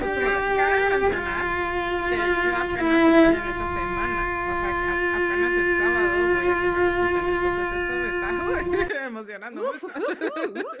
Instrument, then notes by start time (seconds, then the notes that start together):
cello
0.00 G4
1.13 F4
2.78 E4
3.32 F4